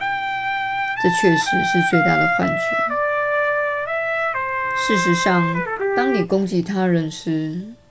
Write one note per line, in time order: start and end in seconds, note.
0.00 0.96 G5
0.96 1.45 A5
1.45 1.92 G5
1.92 2.40 F5
2.41 2.89 E5
2.89 3.86 D5
3.86 4.34 E5
4.34 5.54 C5
5.54 5.66 B4
5.66 5.78 A4
5.80 6.28 G4